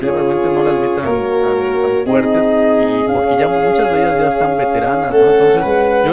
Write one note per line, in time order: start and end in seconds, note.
0.00 1.03 C#4
0.00 1.02 F4
0.00 1.02 G#4
0.00 2.06 C#5
1.03 2.05 A#3
1.03 2.07 F#4
1.03 2.05 A#4
2.05 3.07 C4
2.05 3.04 D#4
2.05 5.10 G#4
2.05 3.07 D#5
3.04 6.09 C#4
3.04 5.11 C#4
3.04 5.10 F5
5.10 5.61 A3
5.10 5.61 A4
5.10 6.11 F#5
5.61 6.11 G#3
5.61 6.11 B4